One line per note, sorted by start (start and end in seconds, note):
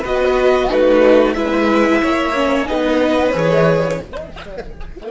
0.00 0.70 B3
0.00 0.69 F#4
0.00 0.66 B4
0.00 0.71 D#5
0.69 1.35 A3
0.69 1.35 D#4
0.69 1.35 F#4
0.69 1.33 B4
1.33 2.01 G#3
1.33 2.34 E4
1.33 2.02 B4
1.33 2.65 E5
2.02 2.69 A#3
2.02 2.68 C#5
2.34 2.66 C#4
2.66 3.34 B3
2.66 3.31 D#4
2.66 4.01 B4
2.66 3.33 D#5
3.33 3.99 E3
3.33 3.99 G#4
3.33 4.02 C#5